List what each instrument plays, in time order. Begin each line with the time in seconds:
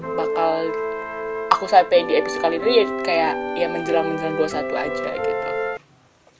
0.00 tuba A3, trombone C4, horn A4, trumpet C5
0.31 trombone D4
0.64 trombone E4
1.92 tuba B3, trombone D4, horn G4, trumpet D5
2.56 trombone C4, tuba C4, trumpet E5
3.22 tuba B3, trombone D4, trumpet G5
3.84 tuba G3, trombone G4, horn B4
4.50 tuba C4, horn C5, trumpet E5
4.85 tuba B3
5.14 tuba A3, trombone A4, trumpet F5